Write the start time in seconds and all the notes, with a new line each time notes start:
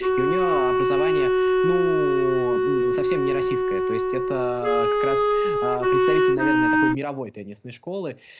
0.01 F#4
4.62 G#4
5.80 F#4
6.37 D#4